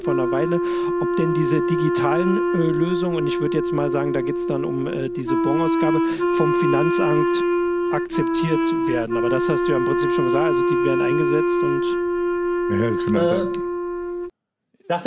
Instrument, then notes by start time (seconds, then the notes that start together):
clarinet
0.00 F4
5.25 E4
6.16 F4
8.09 E4
9.06 F4